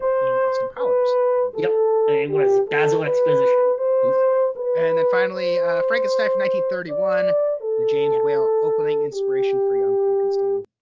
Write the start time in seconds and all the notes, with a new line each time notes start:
0.00 C5
0.76 B4
1.53 A4
2.28 G4
2.66 A4
3.03 B4
3.78 C5
4.55 B4
5.32 C5
6.88 D5
7.60 A4
9.11 G4